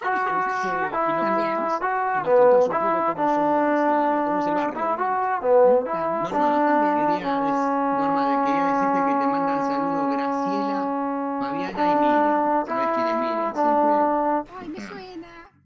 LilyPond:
\new Staff \with { instrumentName = "trombone" } { \time 4/4 \tempo 4 = 133 fis'2 e'2 | fis'4 b4 e'4 d'4~ | d'2~ d'8 e'8 fis'4 | b4 e'4 d'2 |
cis'1~ | cis'1~ | cis'2 d'2 | e'2 d'2 | }